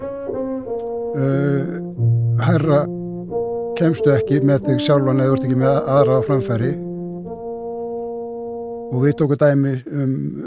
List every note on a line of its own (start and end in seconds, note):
0.00 0.31 C#4
0.33 0.66 C4
0.66 1.31 A#3
1.31 1.97 F3
1.97 2.61 A#2
2.61 3.27 F3
3.30 3.96 A#3
3.97 4.26 A3
4.26 4.59 G3
4.63 5.27 D4
5.27 5.60 C4
5.60 5.93 A#3
5.96 6.26 A3
6.26 6.59 G3
6.61 7.25 F3
7.25 9.22 A#3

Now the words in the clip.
uh, herra kemstu ekki með þig sjálfan eða þú ert ekki með aðra á framfæri og við tókum dæmi um